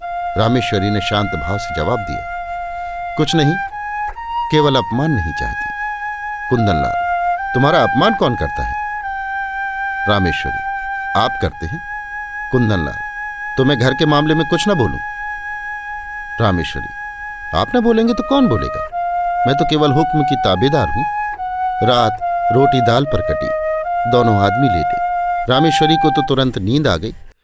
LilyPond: \new Staff \with { instrumentName = "flute" } { \time 4/4 \tempo 4 = 73 f''1 | g''8 gis''8 ais''4 gis''2 | f''4 g''4 gis''4 g''4~ | g''2 gis''2~ |
gis''1~ | gis''2 dis''4 f''4 | fis''4 gis''4 fis''4 f''4 | dis''4 f''2 g''4 | }